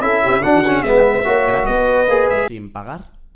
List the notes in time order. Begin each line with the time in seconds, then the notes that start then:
0.00 C#4 E4 A4 E5
0.22 G4
0.40 D4 F#4 F#5
0.66 C#4
0.82 G#3 B3 B4 E5
1.24 A#3 F#4 C#5
1.65 B3 B4 D#5
2.07 A#3 G#4
2.29 G#3 E5